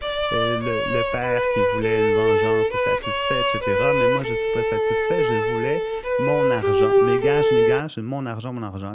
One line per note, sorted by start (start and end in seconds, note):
0.01 0.60 D5
0.60 1.20 C#5
1.21 1.81 B4
1.81 2.70 A4
2.70 3.00 B4
3.02 3.61 C#5
3.61 4.21 B4
4.22 6.02 A4
6.03 6.61 B4
6.61 7.21 G4
7.21 7.80 A4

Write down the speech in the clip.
Le, père qui voulait une vengeance est satisfait satisfait, etc. Mais moi, je ne suis pas satisfait. Je voulais mon argent. Mes gages, mes gages, mon argent, mon argent.